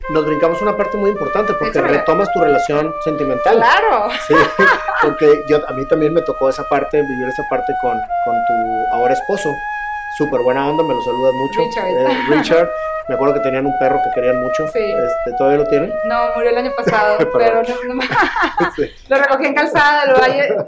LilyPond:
\new Staff \with { instrumentName = "flute" } { \time 4/4 \tempo 4 = 106 c''2 d''4 dis''4 | f''8. dis''16 d''2 dis''4~ | dis''1~ | dis''16 gis''4 fis''4 f''4 fis''8.~ |
fis''16 gis''2 ais''4.~ ais''16~ | ais''2 dis''4 e''4 | fis''4 dis''4 e''4 fis''8 e''8 | dis''4 cis''4 b'2 | }